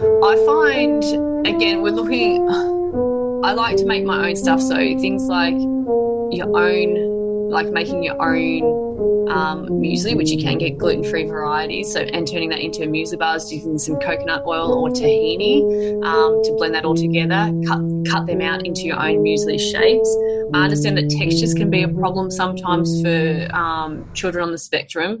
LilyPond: \new Staff \with { instrumentName = "tuba" } { \time 4/4 \tempo 4 = 82 a4 d'4 e'4 f'4 | b4 g4 c'2 | ais8. gis2 cis'8 c'8 ais16~ | ais16 gis8 fis8 f8 dis8 cis8 gis4~ gis16~ |
gis2. cis'4 | b8 a8 gis4 a4 e4~ | e4 fis4 gis4 a4 | d4 e4 fis4 e4 | }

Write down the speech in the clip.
I find, again, we're looking, I like to make my own stuff. So things like your own, like making your own um, muesli, which you can get gluten free varieties. So, and turning that into muesli bars using some coconut oil or tahini um, to blend that all together. Cut cut them out into your own muesli shapes. I understand that textures can be a problem sometimes for um, children on the spectrum.